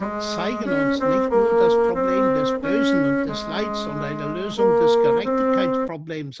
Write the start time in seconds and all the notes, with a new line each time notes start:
0.00 G#3
0.65 C#4
1.00 C4
1.30 A#3
1.94 C4
2.62 C#4
3.27 G#3
4.57 A#3
5.24 C4